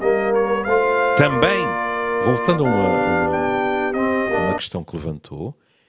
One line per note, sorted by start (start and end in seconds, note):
0.00 0.66 G3
0.00 0.67 A#3
0.00 0.65 A#4
0.00 0.33 D#5
0.34 0.64 C#5
0.64 1.32 A3
0.64 2.61 F4
0.64 1.31 C5
0.64 1.29 F5
1.29 2.64 A#3
1.29 2.64 A#4
1.29 2.61 D5
2.61 3.93 B3
2.61 3.93 D4
2.61 4.58 G4
2.61 3.30 F5
3.31 3.93 G5
3.93 4.26 C4
3.93 4.30 C4
3.93 4.58 D#5
4.29 4.58 A#3
4.29 4.58 D4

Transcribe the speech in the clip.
também, voltando a uma, uma, a uma questão que levantou,